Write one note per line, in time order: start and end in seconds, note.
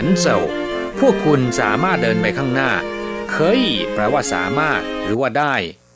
0.00 0.47 F3
0.00 0.23 F4
0.00 0.23 G#4
0.00 0.46 C5
0.23 0.45 D#4
0.23 0.46 G4
0.45 0.68 A#3
0.45 0.69 D4
0.45 0.93 F4
0.45 0.93 D5
0.68 0.92 A3
0.68 0.92 C4
0.92 1.39 G3
0.92 1.39 A#3
0.92 1.41 G4
0.92 1.41 D#5
1.39 1.86 A3
1.39 1.86 C4
1.39 1.85 F4
1.39 2.34 F5
1.85 2.35 F3
1.85 3.26 F4
1.85 2.32 A4
2.34 2.81 A#3
2.34 3.75 A#4
2.34 3.27 D5
2.81 3.27 G#3
3.27 3.74 G3
3.27 4.22 D#4
3.27 3.74 D#5
3.74 4.23 G#3
3.74 5.14 G#4
3.74 4.21 C5
4.22 4.66 C#4
4.22 4.69 C#4
4.22 4.70 F5
4.66 5.14 C4
4.66 5.13 D#4
4.66 5.14 D#5